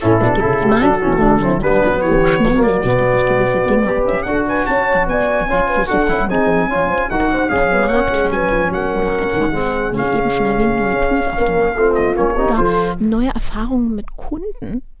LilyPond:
<<
  \new Staff \with { instrumentName = "trumpet" } { \time 4/4 \tempo 4 = 148 a'1 | b'4 cis''4. d''4.~ | d''2 e''8 fis''8 gis''8 a''8~ | a''8 gis''2 fis''4 gis''8~ |
gis''4. fis''4 f''4 fis''8~ | fis''8 gis''4 fis''2~ fis''8~ | fis''8 f''2.~ f''8~ | f''4. dis''8 cis''4 c''4 | }
  \new Staff \with { instrumentName = "horn" } { \time 4/4 e'4 a'8 g'8 fis'4. e'8 | d'4 g'4 fis'2~ | fis'4. b'4 a'8 b'8 cis''8~ | cis''8 d''4 cis''8 b'8 a'4 gis'8~ |
gis'8 cis''8 c''8 ais'8 c''8 cis''4.~ | cis''8 b'4 ais'2 gis'8~ | gis'1 | ais'4 f'4. g'8 a'4 | }
  \new Staff \with { instrumentName = "trombone" } { \time 4/4 cis'8 d'8 e'4 d'8 cis'8 d'8 c'8 | b2~ b16 ais8. b4~ | b4. g'4 fis'4.~ | fis'4. f'4 fis'8 e'8 dis'8~ |
dis'8 f'4 fis'4 gis'4 cis'8~ | cis'2.~ cis'8 c'8~ | c'8 cis'2.~ cis'8~ | cis'4 c'4 cis'8 dis'8 f'4 | }
  \new Staff \with { instrumentName = "tuba" } { \time 4/4 a,8 b,8 cis4 fis8 e8 d4 | g8 fis8 e4 fis4 b,4~ | b,4 b4 cis'8 d'4 cis'8~ | cis'8 b4 cis'4 d'8 cis'8 c'8~ |
c'8 cis'4 dis'4 cis'8 b8 ais8 | gis8 fis8 f8 fis4. dis8 gis8~ | gis8 cis2~ cis8 cis'4 | ais4 a4 ais4 f4 | }
>>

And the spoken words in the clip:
es gibt die meisten Branchen sind mittlerweile so schnelllebig, dass sich gewisse Dinge, ob das jetzt ähm, gesetzliche Veränderungen sind oder, oder Marktveränderungen oder einfach, wie eben schon erwähnt, neue Tools auf den Markt gekommen sind oder neue Erfahrungen mit Kunden,